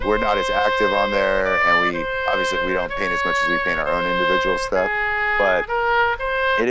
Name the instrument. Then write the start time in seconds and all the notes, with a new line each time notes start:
oboe
0.00 C5
1.44 D5
1.93 C5
2.89 C#5
3.85 C5
4.74 G#4
5.67 A#4
6.19 C5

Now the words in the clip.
we're not as active on there, and we obviously we don't paint as much as we paint our own individual stuff. But it